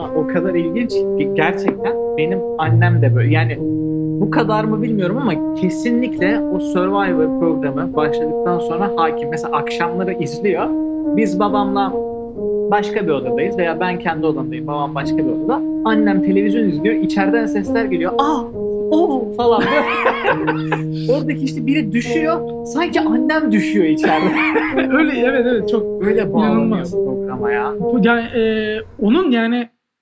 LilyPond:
\new Staff \with { instrumentName = "tuba" } { \time 4/4 \tempo 4 = 68 c'4 g4 ais4 ais,4 | dis2 dis'4 d'4 | c'4 ais2. | dis'8 d'8 c'8 ais8 gis4 ais4 |
dis4 dis'4 d'4 dis'8 d'8 | c'8 ais8 gis4 ais4 dis4~ | dis4 ais4 dis'2 | c'8 ais8 gis8 g8 f8 g8 gis8 ais8 | }